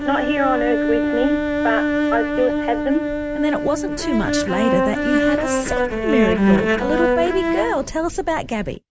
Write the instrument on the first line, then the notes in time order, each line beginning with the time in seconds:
cello
0.00 D4
4.01 E4
4.24 D4
4.48 C4
4.93 D4
5.41 C4
5.68 B3
5.90 A3
6.36 G3
6.59 A3
6.78 B3
7.28 E4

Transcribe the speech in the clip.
not here on earth with me, but I still had them. And then it wasn't too much later that you had a second miracle, a little baby girl. Tell us about Gabby.